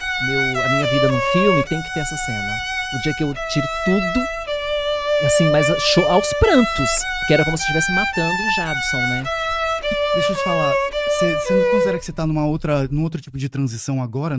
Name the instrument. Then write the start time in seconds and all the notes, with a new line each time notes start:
violin
0.00 F#5
0.54 E5
0.82 D5
1.10 C#5
1.66 F#5
3.35 E5
4.47 D5
6.43 E5
7.00 F#5
7.59 G5
8.13 A5
8.65 F#5
9.24 E5
9.82 D5
10.35 C#5
10.92 D5
11.45 B4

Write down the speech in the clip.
meu, a minha vida num filme, tem que ter essa cena. O dia que eu tiro tudo, assim, mas aos prantos, porque era como se estivesse matando o Jadson, né? Deixa eu te falar. Você você não considera que você tá numa outra, num outro tipo de transição agora,